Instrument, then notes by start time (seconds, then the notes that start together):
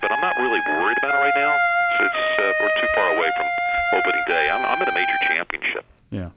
trumpet
0.00 G#5
1.07 F5
2.13 D#5
3.20 F5
4.28 G5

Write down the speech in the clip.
But I'm not really worried about it right now. It's uh, we're too far away from opening day. I'm, I'm at a major championship, Yeah.